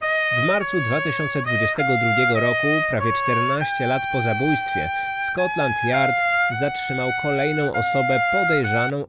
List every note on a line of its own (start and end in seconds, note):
0.01 0.59 D#5
0.59 1.45 C#5
1.45 1.75 D#5
1.78 2.35 F5
2.35 2.94 D#5
2.99 3.58 C#5
3.59 5.37 G5
5.37 5.93 G#5
5.93 6.51 F5
6.51 7.70 F#5
7.73 8.62 F5
8.63 8.90 F#5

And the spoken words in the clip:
W marcu 2022 roku, prawie 14 lat po zabójstwie, Scotland Yard zatrzymał kolejną osobę podejrzaną